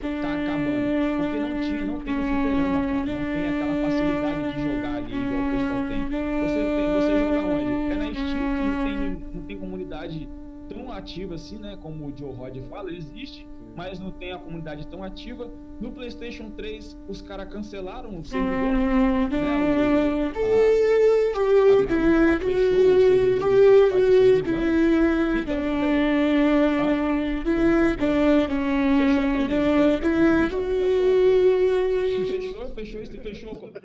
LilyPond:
\new Staff \with { instrumentName = "viola" } { \time 4/4 \tempo 4 = 59 d'2 cis'4 d'4~ | d'4 cis'4 d'2 | cis'4 d'2.~ | d'1~ |
d'2 c'4 d'4 | a'4 g'8 e'8 fis'4 g'8 fis'8 | e'4 d'2 e'8 d'8 | cis'4 d'8 e'8 fis'2 | }